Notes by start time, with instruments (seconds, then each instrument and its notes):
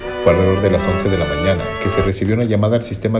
0.00 cello B3, viola F#4, violin B4 D5
0.53 cello G3, viola G4
0.78 violin C#5 E5
1.05 cello D4, viola A4, violin D5 F#5
1.58 cello A3, violin C#5 E5
1.82 viola G4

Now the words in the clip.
Fue alrededor de las 11 de la mañana que se recibió una llamada al sistema